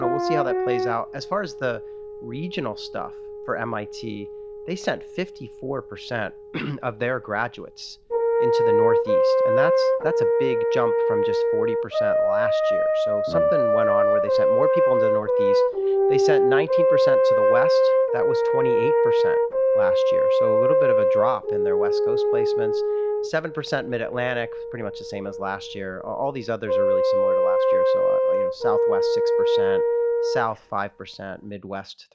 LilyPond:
\new Staff \with { instrumentName = "horn" } { \time 4/4 \tempo 4 = 63 f'8 fis'8 gis'2.~ | gis'1~ | gis'8 ais'4 c''4 ais'4.~ | ais'8 dis''4. d''4 c''4 |
b'8 g'4 c''4. ais'4~ | ais'8 c''2 gis'4.~ | gis'8 ais'2.~ ais'8 | c''2 ais'2 | }